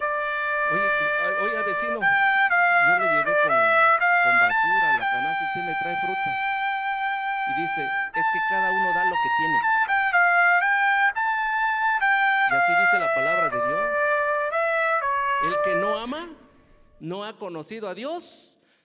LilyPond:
\new Staff \with { instrumentName = "trumpet" } { \time 4/4 \tempo 4 = 120 d''1 | g''4 f''4 e''8 d''8 e''4 | f''4 a''4 g''2~ | g''1~ |
g''16 a''2 ais''4 a''8 g''16~ | g''16 f''4 g''4 a''4.~ a''16 | g''4 f''4 e''4 d''4~ | d''4 e''4 cis''4 d''4 | }